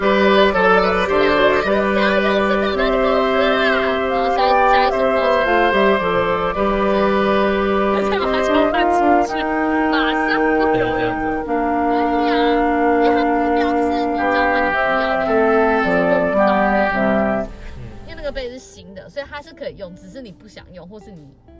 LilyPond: <<
  \new Staff \with { instrumentName = "flute" } { \time 4/4 \tempo 4 = 110 d''1~ | d''4 e''2~ e''8 f''8 | g''4 e''4 f''8 e''8 d''4~ | d''2. dis''4 |
f''4 g''2.~ | g''4 f''2.~ | f''2. e''4~ | e''4 d''2 e''4 | }
  \new Staff \with { instrumentName = "oboe" } { \time 4/4 b'4 a'8 b'8 c''4 b'4~ | b'4 c''2. | d''4 c''2. | b'2. c''4 |
ais'1~ | ais'1~ | ais'2 g'2 | a'2 g'2 | }
  \new Staff \with { instrumentName = "clarinet" } { \time 4/4 g'4 a'4 g'8 fis'8 g'4~ | g'1~ | g'2 f'8 g'8 a'4 | g'1 |
f'4 dis'2.~ | dis'4 d'2.~ | d'2. c'4~ | c'2 b4 g4 | }
  \new Staff \with { instrumentName = "bassoon" } { \time 4/4 g4 fis4 d4 g4~ | g4 c'2. | b4 c'8 b8 a8 g8 f4 | g2. c'8 d'8 |
dis'8 d'8 dis'2 dis4~ | dis4 ais2.~ | ais2 b4 c'4 | a4 f4 g4 c4 | }
>>